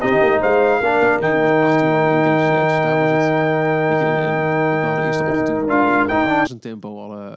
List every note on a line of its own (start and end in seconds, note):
0.00 0.20 C4
0.00 0.82 D#4
0.00 0.40 G4
0.00 0.41 D#5
0.20 0.40 A#3
0.40 0.80 G#3
0.40 0.80 C5
0.40 1.21 F5
0.80 1.18 A#3
0.80 1.21 D4
0.80 6.47 A#4
1.18 5.24 D#3
1.18 5.67 D#4
1.18 5.67 G5
5.28 5.66 D#4
5.66 6.07 D4
5.66 6.09 F4
5.66 6.07 F5
6.07 6.47 D#4
6.07 6.28 D#4
6.07 6.47 G5
6.28 6.47 D4